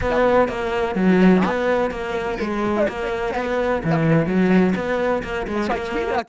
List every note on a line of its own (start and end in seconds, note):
0.01 0.48 B3
0.48 0.95 A#3
0.95 1.42 F#3
1.45 1.90 B3
1.90 2.38 A#3
2.39 2.87 G#3
2.88 3.34 A#3
3.34 3.82 B3
3.84 4.26 E3
4.26 4.74 F#3
4.75 5.22 B3
5.23 5.46 A#3
5.47 5.71 G#3
5.72 6.19 A#3